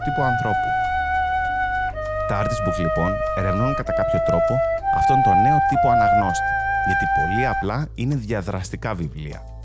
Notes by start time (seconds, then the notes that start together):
0.00 F#5
1.92 D#5
3.84 E5
4.81 G5
5.74 F5
6.21 G5